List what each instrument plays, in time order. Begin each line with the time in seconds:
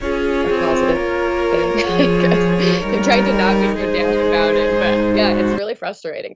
0.00 cello C#4, viola F4, violin G#4 C#5
0.49 cello C4
0.93 cello A#3, violin A#4
1.86 cello F3, violin G#4
2.80 cello G3, viola D#4, violin A#4
3.74 cello G#3, violin G#4 C5
4.70 cello G#2
5.16 violin F#4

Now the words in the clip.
a positive thing, I guess. I'm trying to not be so down about it, but yeah, it's really frustrating.